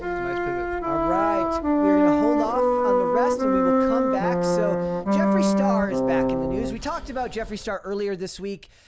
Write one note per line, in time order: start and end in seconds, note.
0.00 0.81 F4
0.81 1.62 E4
1.62 2.47 D4
2.52 3.36 B3
3.36 4.19 C4
4.19 5.04 F3
5.04 5.88 G3
5.88 6.72 C3